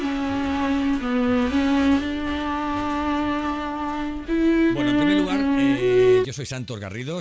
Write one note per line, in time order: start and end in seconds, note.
0.00 1.00 C#4
1.00 1.50 B3
1.50 2.00 C#4
2.00 4.25 D4
4.28 4.76 E4
4.76 5.26 D4
5.28 5.77 C#4
5.77 6.25 F#4